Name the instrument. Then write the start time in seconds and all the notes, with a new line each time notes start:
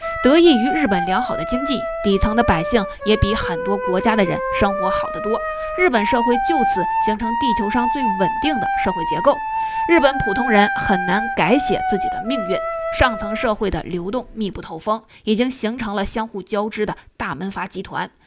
flute
0.00 E5
0.43 F#5
0.86 G5
1.05 F#5
1.26 E5
2.10 D5
2.99 C#5
3.40 B4
4.23 C5
4.65 D5
5.03 D#5
5.92 A#5
6.33 G5
6.74 A5
7.21 A#5
7.61 A5
8.43 G5
8.85 A#5
9.30 A5
10.11 G5
11.40 F#5
12.24 E5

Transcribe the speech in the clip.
得益于日本良好的经济，底层的百姓也比很多国家的人生活好得多。日本社会就此形成地球上最稳定的社会结构。日本普通人很难改写自己的命运。上层社会的流动密不透风，已经形成了相互交织的大门阀集团。